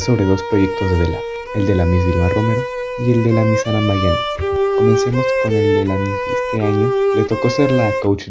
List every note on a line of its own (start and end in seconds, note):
0.00 1.45 A#4
1.45 3.28 B4
3.29 3.65 C5
3.65 4.38 D5
4.40 5.12 G4
5.12 5.48 C5
5.48 5.85 A4
5.86 6.59 B4
6.60 7.30 G4
7.30 8.03 C5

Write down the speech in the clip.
sobre dos proyectos de DELAF, el de la Miss Vilma Romero y el de la Miss Ana Mayani. Comencemos con el de la Miss Este año le tocó ser la coach